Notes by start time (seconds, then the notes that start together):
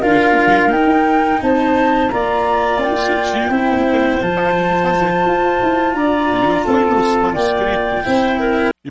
0.00 D4 F4 A#4 F5
0.69 D#4 G5
1.41 C4 C5 A5
2.10 A#3 F4 D5 A#5
2.82 G5
3.48 C4 E4 C5
4.21 F3 F4 A5
5.25 F4
5.62 E4
5.94 D4 D5 A#5
6.64 C4 A4 A5
7.33 A#3 D5 G5
8.04 C4 E4 C5
8.39 A#4